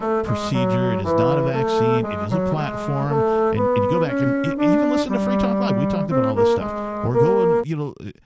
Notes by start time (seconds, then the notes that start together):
0.00 A3
0.26 G#3
0.52 F#3
1.03 E3
1.53 A3
2.02 G#3
2.30 F#3
2.55 G#3
3.09 A3
3.55 B3
4.06 C#4
4.56 D4
5.08 G3
6.08 C4
6.35 A#3
6.58 G#3
7.13 A#3